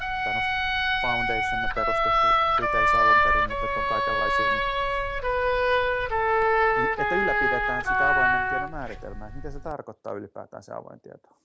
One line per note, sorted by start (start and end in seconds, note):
0.00 1.74 F#5
1.75 2.61 E5
2.61 3.48 D5
3.48 5.22 C#5
5.22 6.09 B4
6.10 6.96 A4
6.96 7.83 G#4
7.85 8.72 F#4